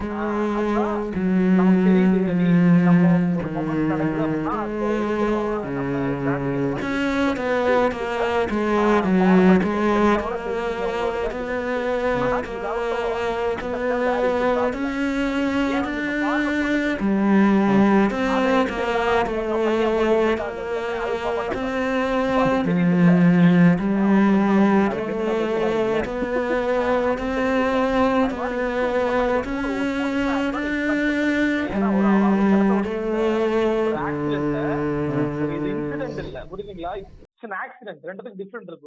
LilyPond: \new Staff \with { instrumentName = "cello" } { \time 4/4 \tempo 4 = 53 gis4 fis4 f4 dis4 | gis4 cis4 cis'8 b8 ais8 gis8 | fis8 gis8 ais4 b4 ais4 | b4 cis'4 d'4 g4 |
c'8 ais8 a4 ais4 c'4 | f4 g4 a4 b4 | c'4 b4 cis'4 d'4 | g4 a4 d2 | }